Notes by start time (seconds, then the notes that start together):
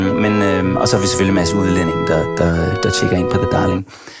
0.00 B3 G#4 B4 E5
0.62 B2 F#4 D#5
1.24 E3 G#4 E5
2.53 A#3 F#4 C#5 F#5
3.16 B3 B4 D#5